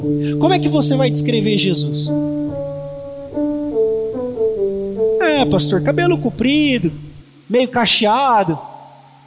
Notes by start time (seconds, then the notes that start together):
0.00 D3
2.06 D4
2.48 C#4
3.33 D4
3.71 A3
4.13 B3
4.35 A3
4.55 G3
4.96 A3
5.38 D3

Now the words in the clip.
como é que você vai descrever Jesus? Ah, pastor, cabelo comprido, meio cacheado,